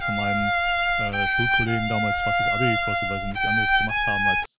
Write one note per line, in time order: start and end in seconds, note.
0.00 1.11 F5
1.12 1.67 G5
1.67 3.33 F5
3.34 3.89 G5
3.89 4.44 G#5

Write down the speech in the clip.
von meinen äh, Schulkollegen damals fast das Abi gekostet, weil sie nichts anderes gemacht haben, als,